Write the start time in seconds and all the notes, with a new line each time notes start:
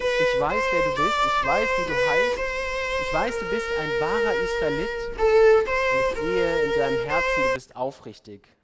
0.00 B4
0.49 C5
0.96 D5
1.43 C5
1.88 B4
2.37 C5
3.27 A#4
5.18 A4
5.66 C5
6.15 A#4
7.10 C5